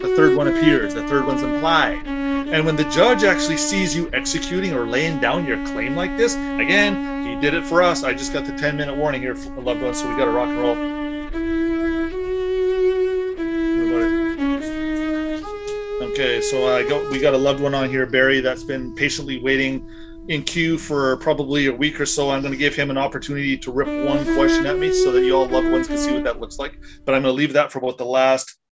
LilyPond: \new Staff \with { instrumentName = "viola" } { \time 4/4 \tempo 4 = 73 fis'8 e'8 d'4. cis'8 d'4~ | d'4 cis'2.~ | cis'2.~ cis'8. d'16~ | d'4.~ d'16 e'4 fis'4~ fis'16~ |
fis'16 e'4~ e'16 cis'16 dis'4 gis'4~ gis'16~ | gis'2 e'2~ | e'1~ | e'4 d'8 e'8 fis'4 e'8 d'8 | }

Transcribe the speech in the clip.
The third one appears. The third one's implied. And when the judge actually sees you executing or laying down your claim like this, again, he did it for us. I just got the 10 minute warning here, loved ones. So we got to rock and roll. What about it? Okay, so I got we got a loved one on here, Barry, that's been patiently waiting in queue for probably a week or so. I'm going to give him an opportunity to rip one question at me so that you all loved ones can see what that looks like. But I'm going to leave that for about the last